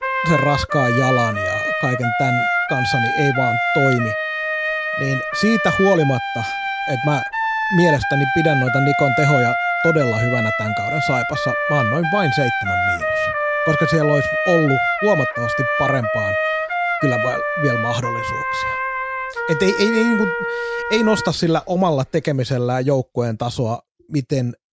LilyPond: \new Staff \with { instrumentName = "trumpet" } { \time 4/4 \tempo 4 = 90 c''4 d''4 dis''4 f''4 | g''4 f''4 dis''2 | d''4 g''2 a''4 | g''4 f''2 e''4 |
f''4 d''4 g''4 f''8 dis''8 | d''4 dis''4 f''8 dis''8 d''4 | dis''4 f''8 dis''8 d''4 c''4~ | c''4 ais'2. | }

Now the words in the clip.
sen raskaan jalan ja kaiken tämän kanssa niin ei vaan toimi, niin siitä huolimatta, että mä mielestäni pidän noita Nikon tehoja todella hyvänä tämän kauden saipassa, mä annoin vain seitsemän miinus koska siellä olisi ollut huomattavasti parempaan kyllä vielä mahdollisuuksia. Et ei, ei, ei, niin kuin, ei nosta sillä omalla tekemisellään joukkueen tasoa, miten